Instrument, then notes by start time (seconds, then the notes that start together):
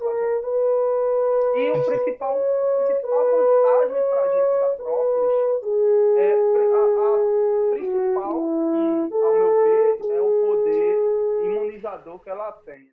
horn
0.00 A#4
0.43 B4
2.19 C#5
3.03 B4
3.89 C#5
4.79 B4
5.62 G#4
7.80 F#4
8.25 E4
9.11 A4
10.00 G#4